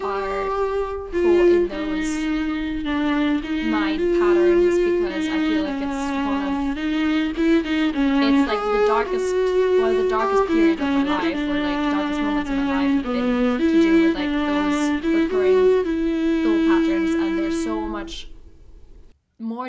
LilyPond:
\new Staff \with { instrumentName = "viola" } { \time 4/4 \tempo 4 = 106 g'2 f'4 dis'4~ | dis'4 d'4 dis'4 f'4~ | f'4 dis'4 cis'2 | dis'4 e'8 dis'8 cis'4 gis'4 |
fis'2 g'8 e'8 cis'8 d'16 e'16 | d'2 cis'4 b4 | e'4 d'4. e'8 fis'4 | e'1 | }